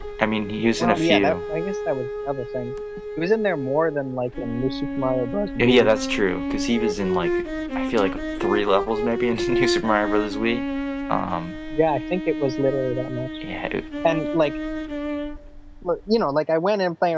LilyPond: \new Staff \with { instrumentName = "viola" } { \time 4/4 \tempo 4 = 125 gis'1~ | gis'1~ | gis'4 cis'2. | c'4 cis'4 gis'8 fis'8 f'8 dis'8 |
c'8 cis'8 dis'8 f'8 g'8 gis'8 fis'8 f'8~ | f'8 dis'4 cis'2 dis'8~ | dis'1~ | dis'4 d'4 dis'4 d'4 | }